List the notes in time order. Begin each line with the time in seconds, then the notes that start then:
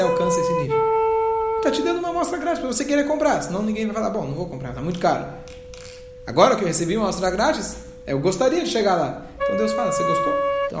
0.00 B4
0.66 A4
1.98 B4
9.38 C#5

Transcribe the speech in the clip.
alcança esse nível. Está te dando uma amostra grátis para você querer comprar, senão ninguém vai falar, bom, não vou comprar, está muito caro. Agora que eu recebi uma amostra grátis, eu gostaria de chegar lá. Então Deus fala: Você gostou? Então